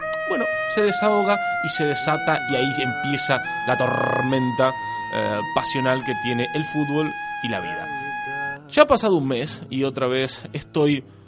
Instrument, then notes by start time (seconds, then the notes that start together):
trumpet
0.00 D#5
0.88 F5
1.73 F#5
3.44 G#5
4.29 A#5
6.01 G#5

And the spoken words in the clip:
bueno, se desahoga y se desata y ahí empieza la tormenta pasional que tiene el fútbol y la vida. Ya ha pasado un mes y otra vez estoy